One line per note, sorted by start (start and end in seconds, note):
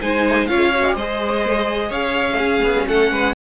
0.00 0.48 G#3
0.00 0.48 D#4
0.00 0.48 C5
0.00 0.46 G#5
0.46 0.95 C#4
0.46 0.72 F4
0.46 0.95 C#5
0.46 0.94 F5
0.73 0.97 F#4
0.95 1.90 G#3
0.95 2.38 G#4
0.95 1.88 C5
0.95 1.91 D#5
1.88 2.61 C#4
1.88 2.36 C#5
1.88 2.87 F5
2.38 3.33 C#4
2.38 2.86 G#4
2.62 2.85 B3
2.87 3.10 A3
2.87 3.11 A4
2.87 3.33 F#5
3.11 3.33 G#3
3.11 3.33 B4